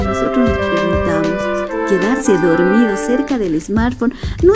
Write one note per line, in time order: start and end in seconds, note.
0.00 0.57 C4
0.00 1.39 G4
0.00 0.28 E5
0.00 0.57 E5
0.31 1.12 C5
0.57 1.67 G3
0.57 1.67 D5
1.12 1.67 B4
1.40 1.67 F4
1.67 2.23 A3
1.67 1.94 E4
1.67 2.24 A4
1.67 2.22 C5
1.94 2.08 D4
2.13 2.23 C4
2.23 2.50 B3
2.23 3.33 D4
2.23 3.34 G4
2.23 2.76 B4
2.50 2.77 C4
2.76 3.32 D4
2.76 3.31 A4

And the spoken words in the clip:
nosotros nos preguntamos, Quedarse dormido cerca del smartphone no